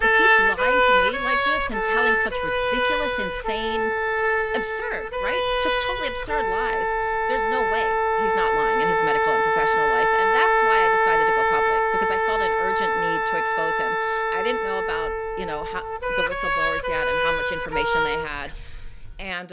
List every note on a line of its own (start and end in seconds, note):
0.00 0.56 A4
0.57 1.12 B4
1.12 1.69 C#5
1.72 2.29 A4
2.30 3.44 B4
3.44 5.11 A4
5.11 6.25 B4
6.28 15.99 A4
16.01 16.30 B4
16.30 16.82 C#5
16.82 17.68 B4
17.71 18.28 A#4